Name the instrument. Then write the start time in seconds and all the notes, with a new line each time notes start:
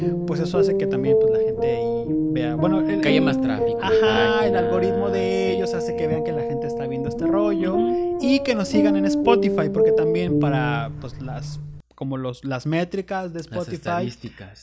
tuba
0.00 F3
0.53 G3
1.04 A3
1.57 A#3
2.05 D#3
2.57 D#4
3.06 C4
3.57 A#3
3.87 A3
4.13 A#3
7.20 E4
7.73 F4
8.20 C#4
8.72 D4
9.23 G3
9.74 A3
10.27 D3